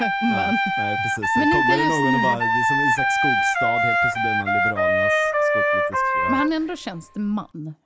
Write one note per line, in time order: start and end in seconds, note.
0.00 1.18 G5
1.22 1.77 A5
1.77 2.36 A#5
2.39 2.97 A5
2.97 3.55 G5
3.55 4.14 F5
4.14 4.44 G5
4.45 4.75 F5
4.75 5.32 D#5
5.32 5.91 D5
5.93 6.51 C5